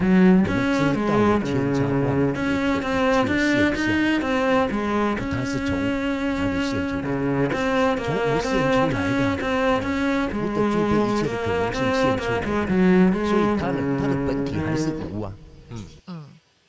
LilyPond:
\new Staff \with { instrumentName = "cello" } { \time 4/4 \tempo 4 = 128 fis4 cis'4 gis4 cis4~ | cis4 cis'4 c'4 d'4 | dis'4 c'4 gis4 cis'4~ | cis'2. cis4 |
c'4 ais4 c'4 cis'4 | c'4 cis'4 gis2 | ais4 c'4 ais8 gis8 fis4 | gis4 cis2 dis4 | }